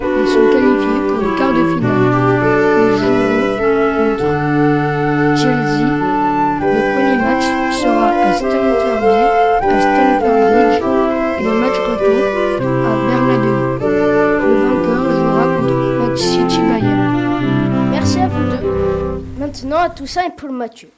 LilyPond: <<
  \new Staff \with { instrumentName = "flute" } { \time 4/4 \tempo 4 = 100 b'2 cis''4 d''4~ | d''4 e''2 fis''4~ | fis''2 a''4 g''4~ | g''4 f''4 e''4 f''4 |
g''4 f''4 e''4 d''4~ | d''4 c''2 d''4 | b'4 c''4 b'4 a'4 | g'8 f'8 e'4 d'4 c'4 | }
  \new Staff \with { instrumentName = "viola" } { \time 4/4 fis'4 g'2 fis'8 g'8 | a'4 b'4 a'2~ | a'2. b'4 | c''4. b'8 c''2 |
b'4 a'4 g'8 c''4. | b'4 g'2 a'4 | g'2. f'8 e'8 | d'4. c'4 b8 g4 | }
  \new Staff \with { instrumentName = "clarinet" } { \time 4/4 d'2 e'4 d'4~ | d'2 cis'4 d'4~ | d'1 | e'4 f'4 g'4 a'4 |
d'4 c'8 d'8 e'4 a'4 | g'8 f'8 e'2 d'4~ | d'4 c'4 e'4 c'4 | d'4 g4. f8 e4 | }
  \new Staff \with { instrumentName = "tuba" } { \time 4/4 b8 a8 g4 fis8 e8 b,4 | fis4 g4 a4 d4~ | d2 fis4 g4 | c'4 d'4 c'8 ais8 a4 |
g4 a8 b8 c'4 fis4 | g4 c2 fis4 | g8 f8 e4 c4 f4 | b,4 c4 g,4 c,4 | }
>>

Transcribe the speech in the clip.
ils sont qualifiés pour les quarts de finale. Ils joueront contre Chelsea. Le premier match sera à Stamford, Bi- à Stamford Bridge et le match retour à Bernabeu. Le vainqueur jouera contre le match City Bayern. Merci à vous deux. Maintenant à Toussaint et Paul Mathieu.